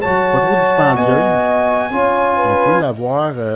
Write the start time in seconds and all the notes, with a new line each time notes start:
0.00 F#3 F#4 C#5 A5
0.95 B3 D#5 G#5
1.90 C#4 F4 C#5
2.37 B4